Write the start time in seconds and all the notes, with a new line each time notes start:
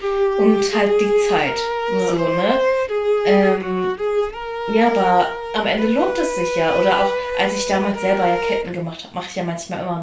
0.00 G4
0.71 G#4
1.43 A#4
2.17 C5
2.88 G#4
3.61 F#4
3.97 G#4
4.33 A#4
5.77 B4
7.93 A#4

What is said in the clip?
Und halt die Zeit. So, ne? Ähm, ja, aber am Ende lohnt es sich ja. Oder auch, als ich damals selber ja Ketten gemacht habe, mache ich ja manchmal immer